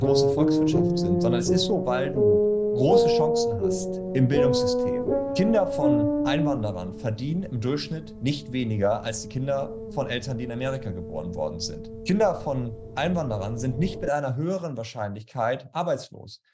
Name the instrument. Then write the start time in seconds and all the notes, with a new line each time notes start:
tuba
0.01 C#3
0.36 D#3
0.72 F3
1.47 F#3
2.14 G#3
2.88 A#3
3.59 F#3
4.34 B3
5.08 C#4
5.80 D4
6.52 A3